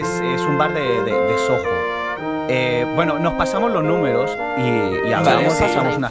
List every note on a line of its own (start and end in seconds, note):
0.00 0.80 F3
0.00 1.09 F4
0.00 0.82 A4
0.00 1.09 C5
0.83 1.09 G3
0.83 1.09 A#4
1.09 1.63 A3
1.09 1.64 C4
1.09 1.62 C5
1.09 1.64 F5
1.62 2.17 A#3
1.62 2.18 F4
1.62 3.26 A#4
1.62 2.16 D5
2.16 2.70 D#3
2.16 4.37 D#4
2.16 3.80 G5
2.70 2.97 D#4
3.01 3.25 D4
3.25 3.53 C4
3.25 4.35 C5
3.53 3.80 A#3
3.82 4.36 G#3
3.82 4.91 F5
4.35 4.62 A#3
4.35 4.92 D4
4.35 5.16 A#4
4.62 4.89 G#3
4.91 5.19 G3
4.91 5.47 D#4
4.91 5.17 D#5
5.16 5.45 G#3
5.16 5.44 C5
5.16 5.99 F5
5.45 5.99 A#3
5.45 6.00 D4
5.45 5.76 A#4
5.76 6.00 G#4